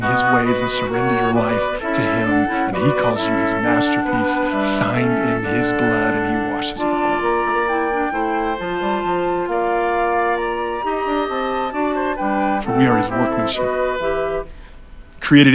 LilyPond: <<
  \new Staff \with { instrumentName = "flute" } { \time 4/4 \tempo 4 = 133 dis''2 fis''4 d''4 | e''4 fis''4 d''4 e''4 | fis''2 e''2 | fis''2. a''4 |
ais''4 g''2 a''4~ | a''4 f''2 ais''4~ | ais''4 a''2 g''4 | fis''4 e''4 dis''4 e''4 | }
  \new Staff \with { instrumentName = "oboe" } { \time 4/4 fis'4 b'4 cis''4 b'4 | a'2 b'4 a'4~ | a'4 b'2 a'4~ | a'2. d''4~ |
d''2 c''2~ | c''4 d''2. | dis''2 d''8 c''8 b'4 | a'4 g'8 a'8 b'2 | }
  \new Staff \with { instrumentName = "clarinet" } { \time 4/4 b4 fis'2. | e'4 d'8 e'8 fis'4 e'4 | d'2. cis'4 | d'2. f'4~ |
f'4 e'8 d'8 e'4 f'4~ | f'1 | g'2 fis'4 d'4 | c'8 d'8 e'4 fis'4 g'4 | }
  \new Staff \with { instrumentName = "bassoon" } { \time 4/4 b,4 b4 ais4 b4 | cis'4 d'8 cis'8 b4 cis'4 | d'4 b4 g4 a4 | d2. d'4 |
ais8 a16 ais4~ ais16 a4 f8 g8 | f4 ais2. | dis'8 d'8 c'4 d'4 g4 | a8 b8 c'4 b4 e4 | }
>>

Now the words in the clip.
his ways and surrender your life to him. And he calls you his masterpiece, signed in his blood, and he washes it all away. For we are his workmanship created